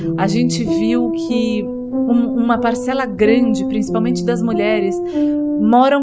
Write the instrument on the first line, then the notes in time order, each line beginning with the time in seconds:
tuba
0.00 E3
0.66 E4
1.29 B3
1.91 C4
2.54 B3
3.23 C4
3.87 F3
4.52 F4
5.12 D4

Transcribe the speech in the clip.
A gente viu que um, uma parcela grande, principalmente das mulheres, moram